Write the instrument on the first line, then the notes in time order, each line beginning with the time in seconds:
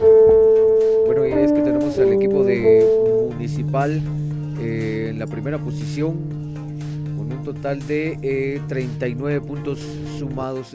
tuba
0.00 A3
1.31 D4
1.95 G3
2.61 A3
3.26 D3